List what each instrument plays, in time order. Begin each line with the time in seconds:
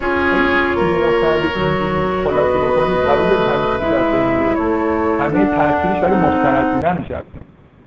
0.00 bassoon C#4, clarinet F4, oboe G#4, flute C#5
0.74 bassoon A#3, oboe A#4
1.54 bassoon F#3, clarinet F#4
2.28 bassoon B3, oboe B4, flute D#5
3.03 bassoon A3
3.78 bassoon G#3, clarinet E4, flute E5
4.55 bassoon A3, oboe A4, flute C#5
5.29 clarinet D4, bassoon D4, flute F#5
6.07 bassoon C4, clarinet D#4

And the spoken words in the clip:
اگه فیلم مستند اینجوری خلاصه بکنید قبول دارید همه چیزش از بین میره. همه تاثیرش برای مستند بودنش هست